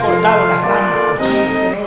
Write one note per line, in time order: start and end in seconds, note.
0.00 0.62 F3
0.00 1.17 F4
0.00 0.60 A4
0.07 0.62 F5
0.62 1.19 A#3
0.62 0.91 A#4
0.62 1.19 D5
0.91 1.19 A4
1.19 1.74 C4
1.19 1.74 D#4
1.19 1.46 G4
1.19 1.74 D#5
1.46 1.74 A4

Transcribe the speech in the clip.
cortado las ramas cochinas que no